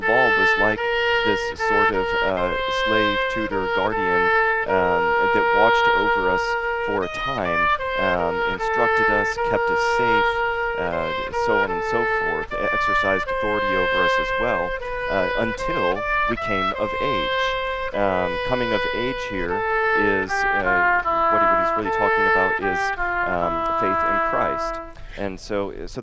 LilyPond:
\new Staff \with { instrumentName = "oboe" } { \time 4/4 \tempo 4 = 77 a'4 ais'4 a'8 ais'8 c''4~ | c''8 ais'8 a'4 ais'2~ | ais'4 dis''8 d''8 c''8 ais'8 a'4 | ais'2 c''8 ais'8 a'4 |
d''4 c''2 b'4 | c''8 d''8 e''8 c''4. b'4~ | b'4 a'4 g'8 f'8 e'4 | a'4 g'8 f'8 e'2 | }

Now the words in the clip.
law was like this sort of uh, slave, tutor, guardian um, that watched over us for a time, um, instructed us, kept us safe, uh, so on and so forth, exercised authority over us as well, uh, until we came of age. Um, coming of age here is uh, what, he, what he's really talking about is um, faith in Christ. And so, so